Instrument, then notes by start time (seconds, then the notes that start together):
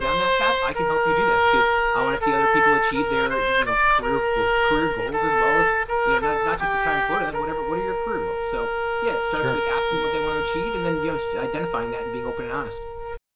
oboe
0.00 C5
0.75 A#4
2.21 A4
2.93 A#4
3.29 C5
3.65 D5
4.02 A#4
5.12 A4
5.88 A#4
6.21 A4
6.59 G4
7.33 A#4